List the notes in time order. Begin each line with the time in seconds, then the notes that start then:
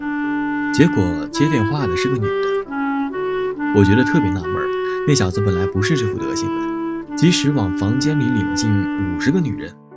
0.00 D4
1.31 E4
1.76 F#4
2.19 G4
2.67 C#4
3.10 F#4
3.54 D4
4.40 F#4
5.31 G4
5.72 F#4
6.15 E4
7.07 D4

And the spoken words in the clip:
结果接电话的是个女的。我觉得特别纳闷那小子本来不是这副德行的，即使往房间里领进五十个女人，